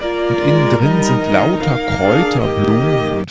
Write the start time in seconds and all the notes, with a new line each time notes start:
0.00 A#3 F4 A#4 D5
0.40 G#3
0.80 G3 D#4 D#5
1.19 D#3
1.59 F5
1.66 A#3
2.00 D4 G#4
2.39 D#3 A#3 G4 D#5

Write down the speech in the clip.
und innen drin sind lauter Kräuter, Blumen und